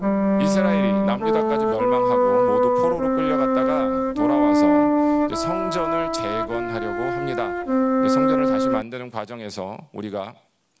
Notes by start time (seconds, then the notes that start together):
0.00 G3
1.19 A3
1.76 B3
2.96 C4
4.14 D4
5.30 E4
6.48 F4
7.65 C4